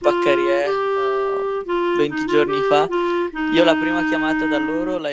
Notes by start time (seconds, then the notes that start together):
0.01 F4
0.63 G4
1.66 F4
2.07 D#4
2.27 F4
2.47 G4
2.88 F4
3.32 D#4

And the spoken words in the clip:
Paccarie uh, 20 giorni fa. Io la prima chiamata da loro la